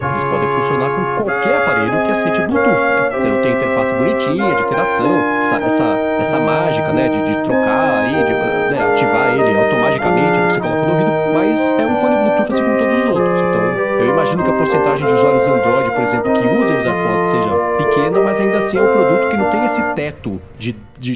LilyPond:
<<
  \new Staff \with { instrumentName = "trumpet" } { \time 4/4 \tempo 4 = 96 cis''2 f''4 gis''4 | f''4 e''2 f''8 g''8 | gis''4 g''2. | gis''4 g''4 f''4 dis''4 |
f''4 g''2. | dis''4 d''2 c''4 | f''2 dis''2 | d''4 dis''4 f''2 | }
  \new Staff \with { instrumentName = "horn" } { \time 4/4 gis'2 cis''4 dis''4 | cis''4 c''2 ais'4~ | ais'1 | c''4 g'8 gis'8 ais'2 |
gis'4 ais'4. c''8 d''4 | c''2 b'4 g'4 | c''4. ais'4. a'4 | ais'2 c''4 ais'4 | }
  \new Staff \with { instrumentName = "trombone" } { \time 4/4 f'2 gis'2 | cis'4 g'2 f'4~ | f'4 dis'2.~ | dis'2 d'4 dis'4 |
d'4 dis'2 d'4 | g'4 gis'4 g'8 f'8 dis'8 d'8 | c'4 f'8 d'8 dis'8 g'8 f'4~ | f'4 g'4 c'4 d'4 | }
  \new Staff \with { instrumentName = "tuba" } { \time 4/4 cis2 cis'4 c'4 | ais4 c'2 cis'4 | d'4 dis'4 dis4 dis'4 | c'4 ais4 gis4 g4 |
f4 dis4 dis'4 b4 | c'4 f4 g4 c'8 ais8 | a4 ais4 c'4 f4 | ais8 a8 g4 a4 ais4 | }
>>